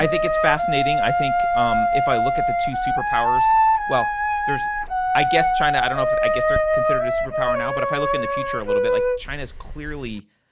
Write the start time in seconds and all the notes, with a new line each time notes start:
0.00 D#5
0.55 F5
2.71 F#5
2.97 G#5
3.23 A5
3.77 G#5
4.88 F#5
5.95 D#5
7.00 E5
7.30 D#5
7.54 C#5
8.66 B4